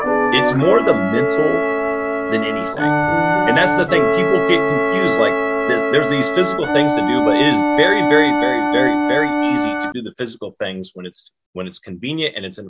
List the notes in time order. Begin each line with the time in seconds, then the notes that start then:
0.00 B3 D4 G#4 D5
0.32 F#4
0.56 C#4 E4 E5
1.11 A3 A4
2.76 D3 D4 F#5
3.08 E3
3.33 F#3
3.58 D3
3.86 A3 C#4 E5
6.62 D4 F#5